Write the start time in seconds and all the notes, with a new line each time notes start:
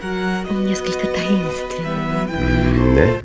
0.00 F#3 F#4 A#4 F#5
0.44 B3 B4 D#5
1.83 G3 B3 E5
2.06 F#3
2.27 E3 E4 G5
2.74 A3 A4 C5
2.98 F4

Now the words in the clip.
несколько таинственным. Да?